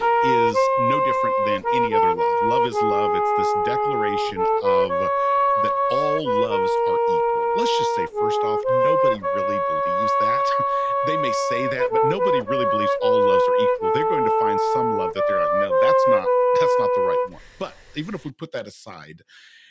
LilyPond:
\new Staff \with { instrumentName = "saxophone" } { \time 4/4 \tempo 4 = 111 ais'4 c''2 ais'8 a'8 | ais'4 gis'2. | a'8 b'8 cis''2~ cis''8 b'8 | ais'2. gis'4 |
c''4 cis''2.~ | cis''4.~ cis''16 b'16 a'8 b'8 cis''4 | b'4. a'2~ a'8 | d''4 c''4 b'2 | }